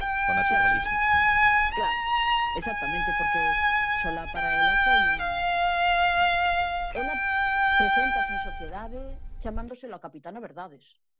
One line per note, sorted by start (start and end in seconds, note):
0.00 0.85 G5
0.85 1.71 G#5
1.71 2.58 A#5
2.62 4.35 G#5
4.35 5.19 G5
5.19 6.92 F5
6.95 8.69 G5